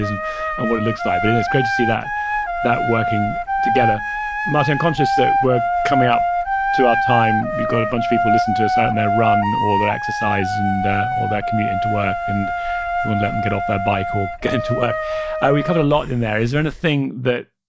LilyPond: \new Staff \with { instrumentName = "flute" } { \time 4/4 \tempo 4 = 121 dis''2 f''4 g''4 | gis''4 f''2 g''4 | gis''2 g''4 f''4~ | f''4 g''2 dis''4 |
f''4 fis''4 f''4 ais''4 | gis''4 fis''2 f''4~ | f''1~ | f''4 dis''2. | }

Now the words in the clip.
is and, and what it looks like. But it's great to see that that working together. Martin, I'm conscious that we're coming up to our time, we've got a bunch of people listen to us out in their run or their exercise and uh, or their commute into work, and we want to let them get off their bike or get into work. Uh, we covered a lot in there. Is there anything that